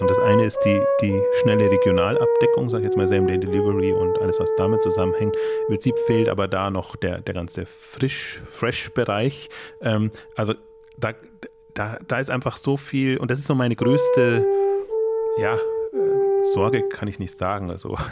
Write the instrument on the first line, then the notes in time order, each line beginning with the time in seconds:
horn
0.00 B4
0.53 C#5
1.08 B4
2.10 A#4
2.66 F#4
3.45 G#4
3.71 A4
5.84 A#4
6.37 A4
13.79 B4
14.32 G4
14.88 A4
15.92 G4